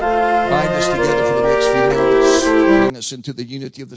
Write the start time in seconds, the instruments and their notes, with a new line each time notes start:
0.00 bassoon A3, cello F4, viola C5, flute F5
0.47 bassoon F3, flute D#5
0.96 bassoon A#3, flute D5
1.44 cello G4, viola A#4
1.94 cello E4, viola G4, flute C5
2.40 bassoon A3, viola E4, cello G4
2.66 bassoon G3